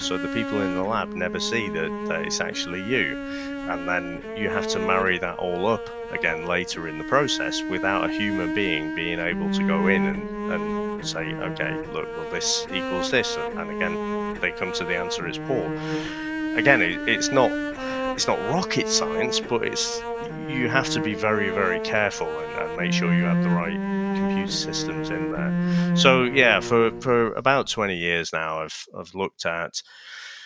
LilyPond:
\new Staff \with { instrumentName = "cello" } { \time 4/4 \tempo 4 = 71 cis'4 gis2 cis'4~ | cis'4 a4 ais2 | dis'2. g4 | gis4 dis4 ais4 c'8 ais8 |
gis4 ais4 dis4 dis'4 | d'4 c'8 ais8 a4 ais4 | dis4 a4 ais4 f4 | g4 dis4 f4 ais,4 | }